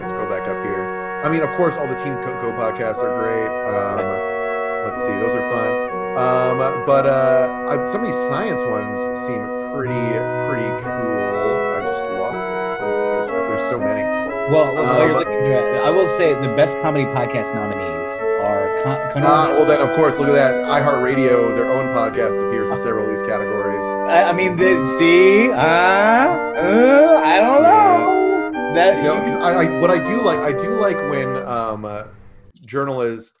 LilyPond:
<<
  \new Staff \with { instrumentName = "trumpet" } { \time 4/4 \tempo 4 = 61 cis''2. dis''4 | e''4 dis''4 cis''4 dis''4~ | dis''2 b'4 dis''8 e''8 | fis''4. e''8 dis''8 e''4 dis''8~ |
dis''8 e''2. g''8~ | g''8 fis''4 e''4 d''4.~ | d''4 dis''4 f''4 g''4 | f''4 g''4 dis''4 d''4 | }
  \new Staff \with { instrumentName = "horn" } { \time 4/4 ais'2. b'4 | cis''4 b'4 ais'4 b'4~ | b'2 fis'4 b'4 | cis''8 ais'8 b'8 cis''8 dis''8 gis'8 ais'8 c''8~ |
c''8 cis''2~ cis''8 dis''8 e''8~ | e''8 dis''4 c''4 b'4.~ | b'4 g'4 ais'2 | gis'4 g'4. a'8 b'4 | }
  \new Staff \with { instrumentName = "trombone" } { \time 4/4 fis'1~ | fis'1~ | fis'2 dis'4 fis'4~ | fis'8 e'8 dis'8 cis'8 dis'8 e'8 fis'8 gis'8~ |
gis'2~ gis'8 a'4 b'8~ | b'4 a'8 g'2~ g'8 | d'4 c'4 d'4 dis'4~ | dis'4 d'4 dis'8 f'8 g'4 | }
  \new Staff \with { instrumentName = "tuba" } { \time 4/4 fis2. b4 | ais4 b4 fis4 b4~ | b2 b,4 b8 gis8 | ais8 fis8 gis8 ais8 c'8 cis'4 gis8~ |
gis8 cis'2 a4 e'8~ | e'8 b4 c'4 g4.~ | g4 c'4 ais4 dis'4~ | dis'4 b4 c'4 g4 | }
>>